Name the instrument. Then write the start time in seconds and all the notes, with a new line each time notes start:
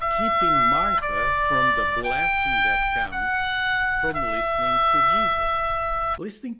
oboe
0.00 E5
1.01 D5
2.03 G5
3.11 F#5
4.13 E5